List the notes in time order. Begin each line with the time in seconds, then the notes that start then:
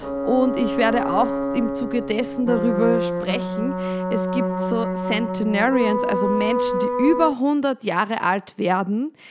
0.00 C#3
2.45 F3
3.25 F#3
5.69 B3